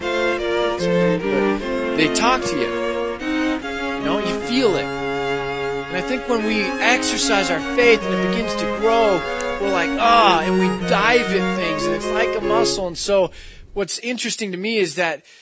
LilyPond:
<<
  \new Staff \with { instrumentName = "violin" } { \time 4/4 \tempo 4 = 150 f''4 d''4 c''4 ais'4 | c''4 dis''4 cis''2 | fis''4 f''4 dis''4 f''4~ | f''1 |
gis''4. fis''8 f''4 fis''8 f''8 | dis''2 f''2 | fis''4 gis''4 ais''4 fis''4~ | fis''8 f''8 dis''8 cis''8 dis''4 cis''4 | }
  \new Staff \with { instrumentName = "violin" } { \time 4/4 c''4 ais'4 a'4 g'4 | f'1 | dis'4 gis'2.~ | gis'1~ |
gis'2. cis''4~ | cis''4 c''4 cis''2~ | cis''4 b'4 ais'4 dis''4~ | dis''8 cis''4. c''4 gis'4 | }
  \new Staff \with { instrumentName = "viola" } { \time 4/4 f'2~ f'8 dis'8 d'4 | c'2 ais2 | dis'4 cis'4. c'8 cis'4~ | cis'1 |
dis'8 cis'8 dis'4 cis'2 | ais'4 gis'2. | cis'4 dis'8 f'8 fis'8 gis'8 ais'4~ | ais'4 dis'8 f'8 fis'4 f'4 | }
  \new Staff \with { instrumentName = "cello" } { \time 4/4 a4 ais4 f4 g4 | a2 ais2 | c'4 cis'4 gis4 cis4~ | cis2. cis'4 |
c'2 cis'8 c'8 ais8 gis8 | fis4 gis4 cis'4 b4 | ais4 gis4 fis4 f8 dis8 | fis4 gis2 cis4 | }
>>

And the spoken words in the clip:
I don't know, maybe it sounds weird, but they talk to you. You know, you feel it. And I think when we exercise our faith and it begins to grow, we're like, ah, and we dive at things and it's like a muscle. And so what's interesting to me is that